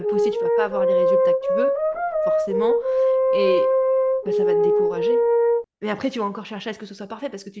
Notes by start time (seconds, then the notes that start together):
0.00 G#4
0.32 A#4
0.70 C5
1.40 C#5
1.75 D#5
1.95 F5
2.12 D#5
2.49 A#4
2.81 C5
4.23 G#4
4.93 A#4